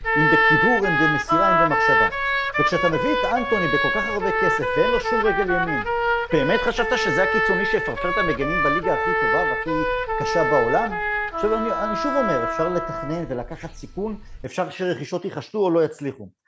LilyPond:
\new Staff \with { instrumentName = "oboe" } { \time 4/4 \tempo 4 = 143 a'2 gis'4 e'4 | a'4 cis''4 d''8 cis''8 b'4 | cis''2 a'4 b'4 | a'8 g'8 fis'8 gis'8 ais'4 b'4 |
a'2. cis''4 | d''4 a'2 b'4 | a'2 gis'4 e'4~ | e'1 | }